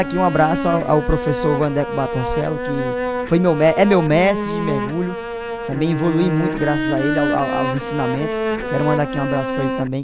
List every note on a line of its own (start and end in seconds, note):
0.00 0.80 C#4
0.80 1.63 B3
1.63 2.44 A#3
2.44 3.27 B3
3.28 4.10 A#3
4.10 4.89 G#3
4.89 5.71 A#3
5.74 6.56 D#3
6.57 6.98 D#4
6.98 7.39 D4
7.39 7.77 C4
7.77 8.18 A#3
8.18 8.59 A3
8.61 9.01 B3
9.01 9.83 C4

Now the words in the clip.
aqui um abraço ao, ao professor Vandeco Batorcello, que foi meu, me- é meu mestre de mergulho. Também evolui muito graças a ele, ao- ao- aos ensinamentos. Quero mandar aqui um abraço para ele também,